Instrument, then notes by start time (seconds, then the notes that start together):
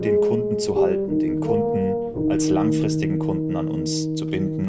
tuba
0.00 G#3
0.74 G3
1.07 D#3
1.43 A#3
2.15 D#3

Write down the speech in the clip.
den Kunden zu halten, den Kunden als langfristigen Kunden an uns zu binden